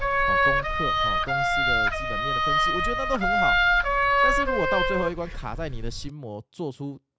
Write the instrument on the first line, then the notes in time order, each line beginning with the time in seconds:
oboe
0.00 C#5
0.62 D#5
1.27 F5
1.90 D#5
3.20 F5
3.83 C#5
4.46 C5